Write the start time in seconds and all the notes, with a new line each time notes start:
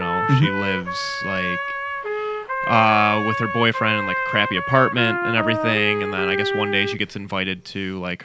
0.00 A4
0.42 B4
0.85 C#5
2.04 G#4
2.48 C5
2.86 C#5
3.73 C5
4.53 C#5
4.96 F4
5.36 D#4
5.75 G#4
6.17 G4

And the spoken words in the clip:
know, she lives like uh, with her boyfriend in like a crappy apartment and everything. And then I guess one day she gets invited to like